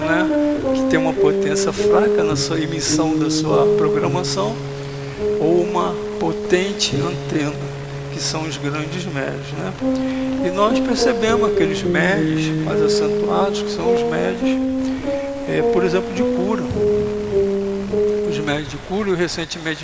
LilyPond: \new Staff \with { instrumentName = "tuba" } { \time 4/4 \tempo 4 = 104 dis'8 d'8 c'4 g4 gis4 | cis4 dis4 gis4 cis4~ | cis4 gis2. | cis1~ |
cis4 c'4 cis'8 c'8 ais8 gis8 | g8 f8 dis4 gis2 | ais4 c'4 cis'4 ais4 | b4 gis4 g4 gis4 | }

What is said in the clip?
né? Que tem uma potência fraca na sua emissão da sua programação, ou uma potente antena, que são os grandes médios, né? E nós percebemos aqueles médios mais acentuados, que são os médios, é, por exemplo, de cura. Os médios de cura, eu recentemente